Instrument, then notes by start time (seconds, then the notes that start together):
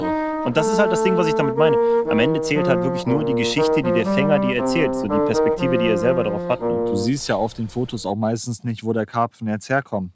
bassoon
0.00 D#4
0.55 A3
1.54 A#3
2.04 D#3
2.53 F3
3.04 A#2
3.55 D#3
3.82 F3
4.03 G3
4.56 C3
5.08 D3
5.31 D#3
5.57 F3
6.58 A#2